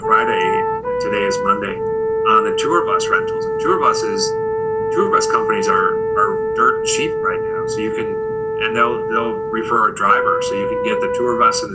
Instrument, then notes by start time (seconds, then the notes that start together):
horn
0.01 A4
0.83 B4
1.67 A4
10.05 B4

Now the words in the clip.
Friday. Today is Monday on the tour bus rentals. And tour buses, tour bus companies are are dirt cheap right now, so you can and they'll they'll refer a driver, so you can get the tour bus and